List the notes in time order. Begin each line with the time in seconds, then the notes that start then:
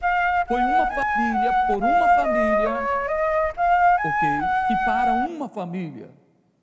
0.01 F5
0.46 F#5
0.89 G#5
1.32 F#5
1.80 F5
2.23 D#5
2.65 C#5
3.08 D#5
3.57 F5
3.97 G#5
4.39 F#5